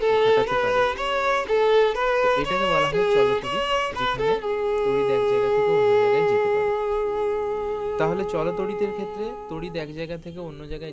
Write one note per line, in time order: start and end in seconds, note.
0.00 0.46 A4
0.46 0.95 B4
0.97 1.46 C#5
1.47 1.94 A4
1.94 2.43 B4
2.44 2.92 C#5
2.92 3.41 G#4
3.43 3.92 C#5
3.95 4.18 B4
4.18 4.41 A4
4.41 9.82 G#4